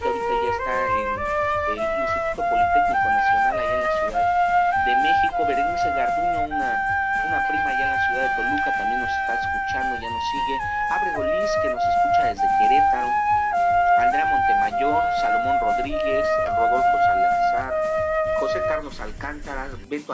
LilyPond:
\new Staff \with { instrumentName = "flute" } { \time 4/4 \tempo 4 = 102 ais'4 c''4 d''4 e''4 | f''4 g''4 dis''4 f''4 | g''4 f''2 g''4~ | g''1~ |
g''4 ais''4 gis''4 dis''4 | f''4 g''4 gis''4 f''4 | g''4 f''2 dis''4 | f''2 dis''2 | }